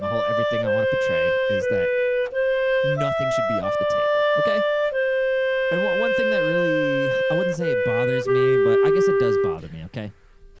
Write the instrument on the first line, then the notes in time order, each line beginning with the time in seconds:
clarinet
0.00 D5
0.64 C5
1.61 B4
2.31 C5
2.96 E5
3.61 D5
4.91 C5
7.59 B4
8.25 G4